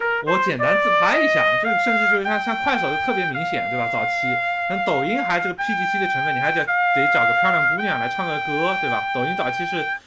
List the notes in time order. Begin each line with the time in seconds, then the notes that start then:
0.00 A#4
0.26 C5
0.58 D5
1.10 D#5
1.64 F5
2.24 G5
3.34 F5
5.57 G5
6.66 F5
7.78 G5